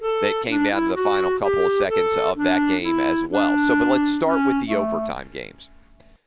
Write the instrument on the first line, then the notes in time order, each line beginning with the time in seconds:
clarinet
0.00 A4
0.47 D4
0.71 E4
0.93 F#4
1.41 G4
1.87 A4
2.34 D4
2.80 E4
3.30 D4
4.24 C#4
4.65 A3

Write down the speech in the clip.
that came down to the final couple of seconds of that game as well. So, but let's start with the overtime games.